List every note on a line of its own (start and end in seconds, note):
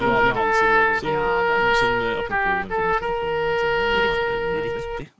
0.00 0.33 A#4
0.34 1.01 A4
1.04 2.30 A#4
2.30 2.63 G4
2.70 3.01 A4
3.01 5.01 A#4